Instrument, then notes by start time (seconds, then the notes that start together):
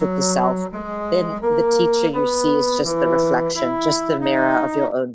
bassoon
0.00 F#3
0.72 G#3
1.41 A#3
2.12 B3
2.83 E3
3.54 E4
4.20 D#4